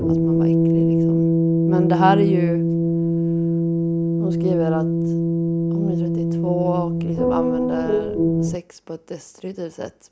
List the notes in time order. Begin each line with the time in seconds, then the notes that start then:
0.00 E3
7.17 B3
7.85 G#3
8.15 E3